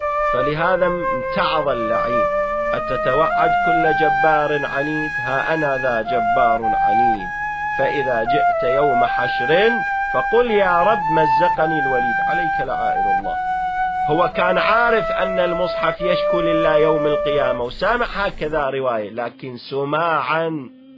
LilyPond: \new Staff \with { instrumentName = "flute" } { \time 4/4 \tempo 4 = 109 d''4 c''2 d''4~ | d''4 dis''4 f''4 g''4 | gis''2. f''4 | g''4 gis''2 f''8 e''8 |
f''8 g''2~ g''8 gis''4 | a''4 g''2 fis''8 g''8 | fis''2 e''2~ | e''4 d''2. | }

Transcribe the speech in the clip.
فلهذا امتعظ اللعين. أتتوعد كل جبار عنيد؟ ها أنا ذا جبار عنيد. فإذا جئت يوم حشر فقل يا رب مزقني الوليد. عليك لعائن الله. هو كان عارف أن المصحف يشكو لله يوم القيامة وسامع هكذا رواية لكن سماعا